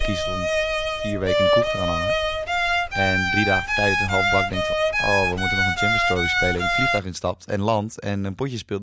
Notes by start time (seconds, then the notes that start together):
0.00 D#5
1.26 D5
1.63 D#5
2.46 F5
2.91 G5
3.67 G#5
4.08 F5
4.53 D#5
4.92 G#5
5.37 F#5
5.76 F5
6.15 F#5
6.59 F5